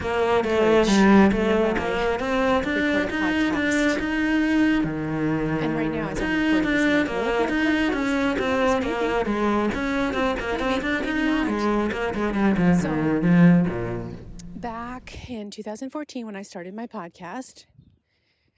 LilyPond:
\new Staff \with { instrumentName = "cello" } { \time 4/4 \tempo 4 = 136 ais4 a4 g4 a4 | ais4 c'4 d'4 dis'4 | d'4 dis'2 dis4~ | dis2 dis'4 d'4 |
ais4 dis'4 cis'4 c'4 | ais4 gis4 cis'4 c'8 ais8 | c'8 d'8 dis'4 gis4 ais8 gis8 | g8 f8 dis4 f4 ais,4 | }